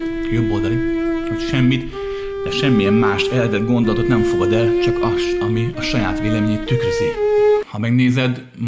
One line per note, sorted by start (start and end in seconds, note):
0.00 1.89 E4
1.91 3.82 G4
3.82 5.73 F4
5.74 6.66 D#4
6.66 7.14 A#4
7.14 7.62 G#4